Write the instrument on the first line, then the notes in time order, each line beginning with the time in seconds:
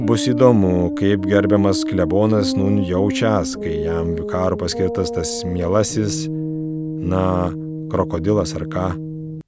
tuba
0.00 D4
1.18 D#4
2.35 C4
3.53 G#3
4.71 A#3
5.89 D#3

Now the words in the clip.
bus įdomu, kaip gerbiamas klebonas nun jaučias, kai jam vikaro paskirtas tas mielasis, na, krokodilas ar ką.